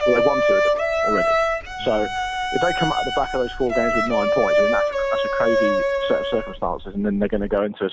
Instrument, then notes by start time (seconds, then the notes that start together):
violin
0.00 D5
0.78 E5
1.66 F#5
3.69 E5
4.09 D5
4.91 C#5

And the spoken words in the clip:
Well, they've won two of them already. So mm-hmm. if they come out of the back of those four games with nine points, I mean that's that's a crazy set of circumstances, and then they're going to go into